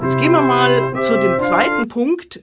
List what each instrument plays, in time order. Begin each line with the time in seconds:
0.00 tuba C3, trombone E4, horn G4, trumpet C5
0.91 tuba C4, trombone G4, horn C5, trumpet E5
1.38 tuba D4, trombone F4, trumpet F5
1.61 horn A4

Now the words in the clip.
Jetzt gehen wir mal zu dem zweiten Punkt.